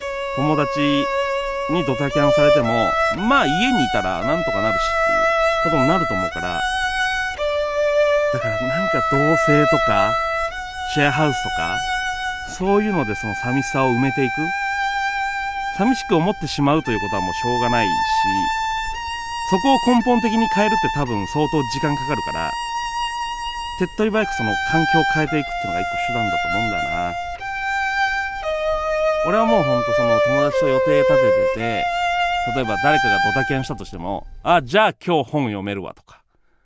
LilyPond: \new Staff \with { instrumentName = "violin" } { \time 4/4 \tempo 4 = 57 cis''2 d''8 e''8 fis''4 | e''2 fis''4 d''4 | e''2 fis''2 | g''1 |
a''2 ais''4 a''4 | ais''2. g''4 | f''2 g''4 dis''4 | d''4 c''4 f''4 g''4 | }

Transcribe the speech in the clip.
友達にドタキャンされてもまあ家にいたらなんとかなるしっていうことになると思うからだからなんか同棲とかシェアハウスとかそういうのでその寂しさを埋めていく。寂しく思ってしまうということはもうしょうがないしそこを根本的に変えるって多分相当時間かかるから手っ取り早くその環境を変えていくっていうのが一個手段だと思うんだよな。俺はもうほんとその友達と予定立ててて例えば誰かがドタキャンしたとしてもあじゃあ今日本読めるわとか